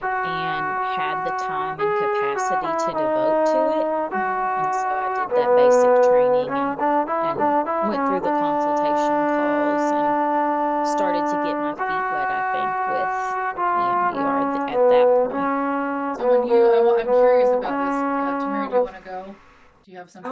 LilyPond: \new Staff \with { instrumentName = "trombone" } { \time 4/4 \tempo 4 = 102 fis'2. gis'4 | fis'8 e'8 dis'2 fis'4~ | fis'4 b2 cis'8 d'8 | e'8 d'8 e'8 cis'8 d'2~ |
d'1 | fis'2. f'4 | cis'4 b4 cis'4. b8 | ais4 b4 cis'4.~ cis'16 b16 | }